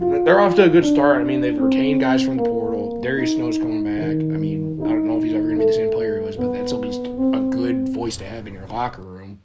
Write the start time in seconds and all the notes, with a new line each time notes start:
0.00 F4
0.81 D4
1.57 C4
2.36 A#3
3.17 D#4
3.98 D#3
4.81 D#4
5.56 A3
6.38 B3
7.17 C4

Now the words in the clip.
they're off to a good start. I mean, they've retained guys from the portal. Darius Snow's coming back. I mean, I don't know if he's ever going to be the same player he was, but that's at least a good voice to have in your locker room.